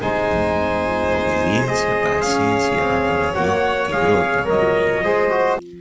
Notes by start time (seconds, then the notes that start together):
0.00 G#3 D#4 C5 G#5
1.67 G#4 D#5
2.20 C#4 C#5 F5
2.77 C4
3.34 A#3 F#4 F#5
3.91 G#3 G#4 F5
4.45 F#3 A#4 D#5
5.03 G#3 G#4 C5
5.30 F#4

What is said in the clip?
Obediencia, paciencia y abandono de Dios que brotan de la humildad.